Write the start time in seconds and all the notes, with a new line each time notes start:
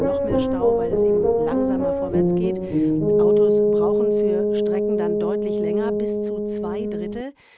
0.00 C#4
0.31 C4
0.60 A#3
0.91 G#3
1.23 A#3
1.50 C4
1.79 C#4
2.12 F3
2.41 F#3
2.70 D#3
3.00 G#3